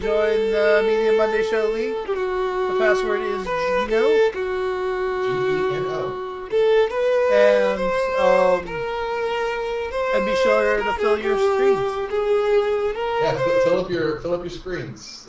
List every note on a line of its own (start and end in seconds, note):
0.01 2.06 A4
2.06 2.16 G4
2.16 3.45 F#4
3.45 3.88 B4
3.89 4.33 A4
4.33 6.49 F#4
6.50 6.90 A4
6.90 7.76 B4
7.76 8.62 C5
8.66 9.91 A#4
9.91 10.77 C5
10.79 10.98 A#4
10.98 11.20 G#4
11.22 12.09 G4
12.10 12.95 G#4
12.95 13.37 A#4
13.37 13.80 C5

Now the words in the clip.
join the Media Monday Show League. The password is Gino, G E N O. and um, and be sure to fill your screens. Yeah, fill, fill up your fill up your screens.